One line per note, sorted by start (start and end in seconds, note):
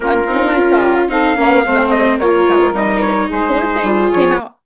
0.00 0.25 A#3
0.00 0.25 C#4
0.00 1.11 F4
0.00 1.09 A#4
0.25 0.53 C4
0.25 0.55 D#4
0.55 1.08 C#4
0.55 1.08 F4
1.08 1.36 C4
1.08 1.35 D#4
1.08 1.37 A4
1.08 1.90 F5
1.35 1.63 A#3
1.35 1.63 C#4
1.35 1.64 A#4
1.64 2.18 A3
1.64 2.21 C4
1.64 2.19 C5
1.90 2.17 D#5
2.18 2.45 A#3
2.18 2.73 F4
2.18 3.27 A#4
2.18 2.74 C#5
2.48 2.73 G#3
2.73 3.28 G3
2.73 3.83 D#4
2.73 3.01 D#5
3.01 3.28 C#5
3.27 3.82 G#3
3.27 4.37 G#4
3.27 4.11 C5
3.82 4.10 G3
3.82 4.40 F4
4.11 4.40 F3
4.11 4.39 C#5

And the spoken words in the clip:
until I saw all of the other films that were nominated. Poor Things came out